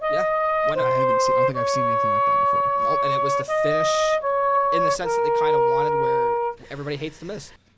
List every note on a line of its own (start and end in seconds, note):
0.00 0.74 D#5
0.74 1.51 C5
1.52 3.45 C#5
3.47 4.20 D#5
4.20 4.97 C#5
5.02 6.56 A#4